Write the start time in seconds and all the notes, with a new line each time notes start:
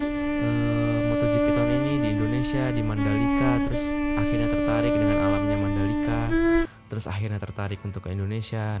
0.00 D4
2.95 C#4
3.71 D4
6.29 E4